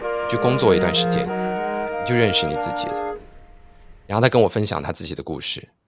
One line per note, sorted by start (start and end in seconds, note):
0.00 0.32 A#3
0.00 0.63 F4
0.00 0.94 A#4
0.00 0.63 D5
0.32 0.61 G#3
0.61 0.92 F#3
0.61 1.26 A#3
0.61 0.94 D#5
0.92 1.24 F3
0.92 1.25 G#4
0.92 1.25 F5
1.25 1.56 F#3
1.25 2.53 D#4
1.25 2.83 A#4
1.25 1.88 F#5
1.56 1.87 G#3
1.88 3.14 A#3
1.88 3.17 F5
2.53 3.16 D4
2.86 3.17 G#4